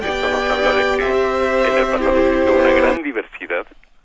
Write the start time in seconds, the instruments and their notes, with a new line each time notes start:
0.00 cello B3, viola G4, violin D5 G5
0.99 cello C4, violin C5 E5
1.98 viola E4, violin G4 C5
2.48 cello B3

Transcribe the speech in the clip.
Esto nos habla de que en el pasado existió una gran diversidad